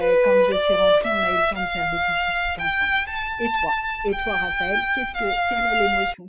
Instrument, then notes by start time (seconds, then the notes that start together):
violin
0.00 B4
0.51 D5
1.03 E5
1.55 F5
2.58 G5
3.06 A5
4.11 G5
5.14 F5